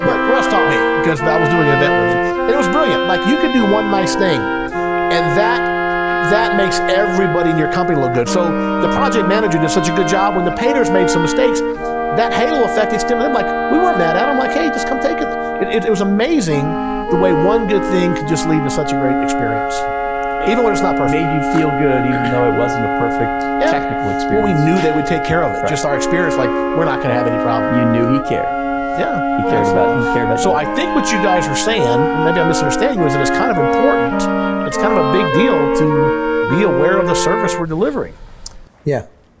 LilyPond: <<
  \new Staff \with { instrumentName = "flute" } { \time 4/4 \tempo 4 = 51 c''4 f''4 g''2 | f''2. dis''4 | f''4. dis''2~ dis''8~ | dis''1 |
f''1~ | f''2 cis''4 dis''4 | f''4. fis''8 gis''4 fis''4 | f''4 dis''4 cis''4 c''4 | }
  \new Staff \with { instrumentName = "oboe" } { \time 4/4 g'4 a'4 c''4. ais'8 | gis'2. ais'4 | c''4 ais'4 g'2~ | g'2 gis'2~ |
gis'1~ | gis'1~ | gis'4 ais'4 c''4 ais'4 | gis'8 cis''8 ais'8 c''4 ais'4 a'8 | }
  \new Staff \with { instrumentName = "clarinet" } { \time 4/4 e'4 f'2 e'4 | f'2. dis'4~ | dis'4 d'4 ais2~ | ais2 c'8 cis'8 dis'8 c'8 |
cis'1~ | cis'2 f'4 dis'4 | cis'2 dis'4 cis'8 dis'8 | f'8 cis'4 c'8 cis'8 dis'8 f'4 | }
  \new Staff \with { instrumentName = "bassoon" } { \time 4/4 c'8 ais8 a8 f8 c'4 c4 | f2. g4 | gis4 ais4 dis2~ | dis2 gis8 ais8 c'8 gis8 |
cis'2 cis2~ | cis2 cis'4 c'4 | cis'4 ais4 gis4 ais8 c'8 | cis'8 ais8 g8 a8 ais4 f4 | }
>>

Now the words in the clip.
But Russ taught me because I was doing an event with him, and it was brilliant. Like you could do one nice thing, and that that makes everybody in your company look good. So the project manager did such a good job. When the painters made some mistakes, that halo effect extended them. Like we weren't mad at them. Like, hey, just come take it. It, it, it was amazing the way one good thing could just lead to such a great experience, even when it's not perfect. Made you feel good, even though it wasn't a perfect Yeah. technical experience. Well, we knew they would take care of it. Just our experience, like we're not going to have any problem. you knew he cared. Yeah, He cared about- he cared about So you. I think what you guys are saying, and maybe I'm misunderstanding you, is that it's kind of important. It's kind of a big deal to be aware of the service we're delivering. Yeah.